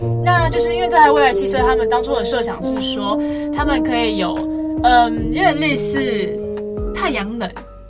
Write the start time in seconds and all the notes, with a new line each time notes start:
0.00 A#2
0.51 A#3
1.03 A3
1.30 G3
1.55 A3
2.06 A#3
2.61 C4
3.08 D4
3.62 D#4
5.19 D#3
5.69 G#3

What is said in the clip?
那就是因为这台未来汽车，他们当初的设想是说，他们可以有，嗯，有点类似太阳能，